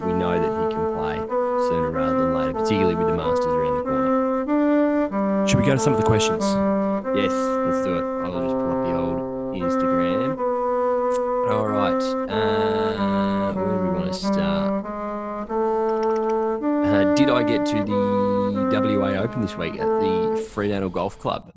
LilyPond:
\new Staff \with { instrumentName = "bassoon" } { \time 4/4 \tempo 4 = 94 a2 b4 c'4 | a4 b4 c'4 d'4 | g4 a4 g4 c'4~ | c'4 c2 c'4~ |
c'16 b2 c'4 a8.~ | a16 g4 fis4 g4 gis8.~ | gis16 a4.~ a16 d'2 | b4 c'4 gis4 a4 | }